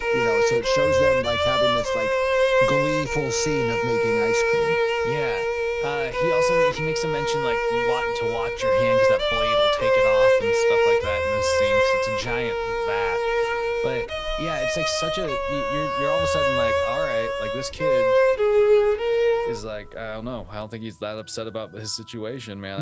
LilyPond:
\new Staff \with { instrumentName = "violin" } { \time 4/4 \tempo 4 = 98 ais'4 c''4 d''4 c''4~ | c''4 ais'2.~ | ais'2 b'4 ais'4~ | ais'2 c''4 d''4 |
c''4 ais'4 c''2 | ais'2. dis''4~ | dis''4 cis''2.~ | cis''4 c''4 gis'4 ais'4 | }